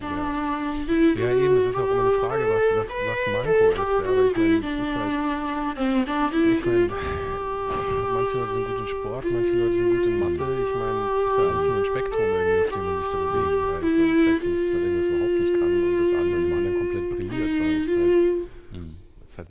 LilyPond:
\new Staff \with { instrumentName = "viola" } { \time 4/4 \tempo 4 = 104 d'4. e'8 fis'4 g'4 | a'4 b'4 a'8 g'8 fis'8 e'8 | d'2 c'8 d'8 e'8 f'8 | g'1 |
f'2 g'2~ | g'4 a'4 g'2 | e'4 f'2.~ | f'2 dis'4 f'4 | }